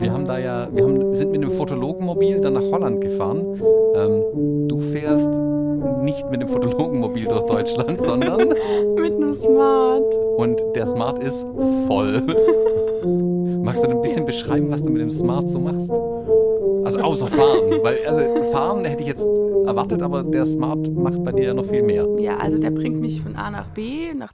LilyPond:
\new Staff \with { instrumentName = "tuba" } { \time 4/4 \tempo 4 = 83 fis4 g4 fis4 g4~ | g4 a4 d4 d'4 | cis'4 b4 ais4 b8 a8 | gis4 a2 b4 |
c'4 a4 f4 ais4 | d8 dis8 f4 ais8 a8 g4 | a4 ais4. gis8 g8 f8 | dis4 f8 g8 gis4 dis4 | }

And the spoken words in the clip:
wir haben da ja, wir haben, sind mit einem Fotologenmobil dann nach Holland gefahren. Ähm, du fährst nicht mit dem Fotologenmobil durch Deutschland, sondern Mit einem Smart. und der Smart ist voll. Magst du ein bisschen beschreiben, was du mit dem Smart so machst? Also außer fahren, weil also fahren hätte ich jetzt erwartet, aber der Smart macht bei dir ja noch viel mehr. Ja, also der bringt mich von A nach B, nach